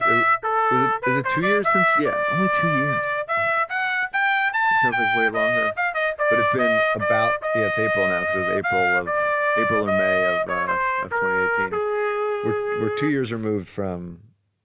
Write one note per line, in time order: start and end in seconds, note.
0.00 0.41 E5
0.43 1.02 A4
1.02 1.22 B4
1.24 1.42 C5
1.42 1.62 D5
1.64 2.04 E5
2.04 3.27 D5
3.27 3.69 E5
3.69 4.10 F#5
4.13 4.53 G5
4.53 4.91 A5
4.91 5.32 G5
5.33 5.74 D#5
5.76 5.94 F5
5.94 6.14 D#5
6.18 6.58 D5
6.58 6.99 D#5
6.99 7.40 D5
7.41 8.62 D#5
8.62 9.03 F5
9.05 9.85 D5
9.85 10.47 D#5
10.47 10.67 C#5
10.67 11.08 C5
11.11 11.71 A#4
11.71 13.15 G#4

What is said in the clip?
It, was it? Is it two years since? Yeah, only two years. Oh my god, it feels like way longer. But it's been about yeah. It's April now because it was April of April or May of uh, of 2018. We're we're two years removed from